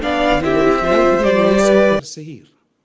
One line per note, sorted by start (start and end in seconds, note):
0.00 0.40 B3
0.00 0.40 D4
0.00 0.42 D5
0.00 0.42 F5
0.40 1.20 C4
0.40 0.81 E4
0.40 0.83 G4
0.40 1.23 E5
0.82 1.22 F4
0.82 1.62 C5
1.23 1.99 G3
1.23 1.99 G4
1.23 1.99 D5
1.62 1.99 B4